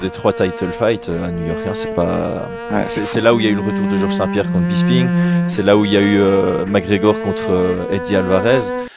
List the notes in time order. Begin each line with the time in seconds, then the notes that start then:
0.00 A#3
1.14 A3
2.22 A#3
3.30 G3
4.41 F3
5.56 A#3
6.68 A3
7.77 B3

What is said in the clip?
des trois title fights euh, à New York. Hein. C'est pas. c'est là où il y a eu le retour de Georges Saint-Pierre contre Bisping. C'est là où il y a eu euh, McGregor contre Eddie Alvarez.